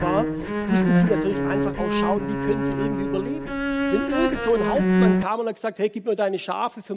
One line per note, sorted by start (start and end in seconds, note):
0.00 0.39 D#3
0.47 0.68 G#3
0.68 0.85 F#3
0.85 1.07 F3
1.08 1.29 D#3
1.30 1.73 C#3
1.77 2.17 G#3
2.17 3.47 C#3
3.47 4.10 C#4
4.10 4.32 C4
4.33 4.54 A#3
4.54 4.76 G#3
4.77 5.21 F#3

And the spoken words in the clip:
war, mussten sie natürlich einfach auch schauen, wie können sie irgendwie überleben. Wenn irgend so ein Hauptmann kam und hat gesagt, hey, gib mir deine Schafe für